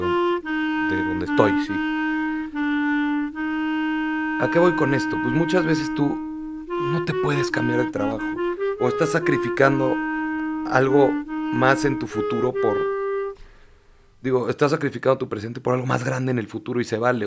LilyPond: \new Staff \with { instrumentName = "clarinet" } { \time 4/4 \tempo 4 = 144 f'4 dis'2 d'4 | dis'2 d'2 | dis'1~ | dis'1 |
f'4 fis'8 f'8 dis'4 cis'8 dis'8 | f'8 g'8 gis'4 f'4 dis'4~ | dis'2 d'4 dis'4~ | dis'4 gis'4 g'2 | }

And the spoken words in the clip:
don- de donde estoy, sí. ¿A qué voy con esto? Pues muchas veces tú pues, no te puedes cambiar de trabajo o estás sacrificando algo más en tu futuro por digo, estás sacrificando tu presente por algo más grande en el futuro y se vale.